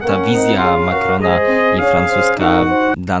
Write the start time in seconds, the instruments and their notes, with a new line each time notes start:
0.00 tuba A#3, trombone C#4, horn A#4, trumpet F#5
0.31 tuba C4, trombone D#4
0.57 tuba C#4, trombone F4, horn G#4, trumpet F5
0.90 trombone F#4, horn A#4
1.18 tuba G#3, trombone G#4, horn C5, trumpet D#5
1.47 tuba C4
1.78 tuba C#4, horn C#5, trumpet F5
2.08 horn C5
2.36 tuba D#4, trombone F#4, horn A#4, trumpet F#5
2.68 horn C5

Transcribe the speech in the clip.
ta wizja Macrona i francuska dla